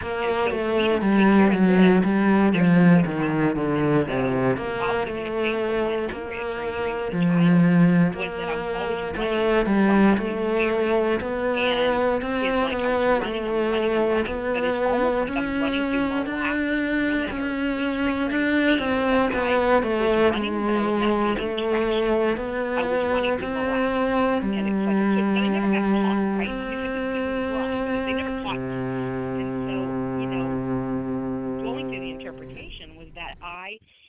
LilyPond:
\new Staff \with { instrumentName = "cello" } { \time 4/4 \tempo 4 = 59 ais8 a8 g8 fis8 g8 f8 dis8 d8 | c8 ais8 a4 ais4 f4 | ais4 a8 g8 a4 b4 | c'8 b8 a4 b4 cis'4 |
d'4 cis'4 d'8 c'8 b8 a8 | gis4 a4 b4 c'4 | g2 c'2 | c1 | }